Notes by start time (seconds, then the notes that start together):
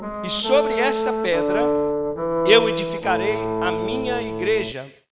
0.00 G#3
0.42 A3
1.31 D3
2.15 E3
3.01 A2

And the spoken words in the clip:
e sobre esta pedra eu edificarei a minha igreja,